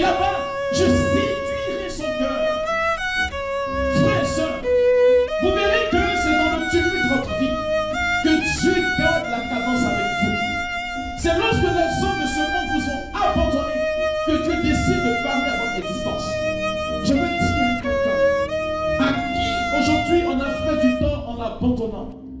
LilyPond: \new Staff \with { instrumentName = "violin" } { \time 4/4 \tempo 4 = 91 cis''2. dis''4 | e''8 fis''8 cis''2 b'4 | dis''4 f''4 fis''4 dis''4 | f''8 fis''16 gis''16 fis''4 f''2~ |
f''4 g''2. | dis''2 f''2 | dis''2 f''4 cis''4 | dis''4 f''2 dis''4 | }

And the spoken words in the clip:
là-bas, je séduirai son cœur. Frères et sœurs, vous verrez que c'est dans le tumulte de votre vie que Dieu garde la cadence avec vous. C'est lorsque les hommes de ce monde vous ont abandonné que Dieu décide de parler à votre existence. Je veux dire à quelqu'un à qui aujourd'hui on a fait du tort en l'abandonnant.